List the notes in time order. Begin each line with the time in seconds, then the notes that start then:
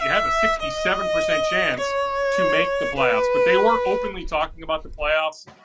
0.00 E5
0.59 D#5
1.78 C#5
2.96 B4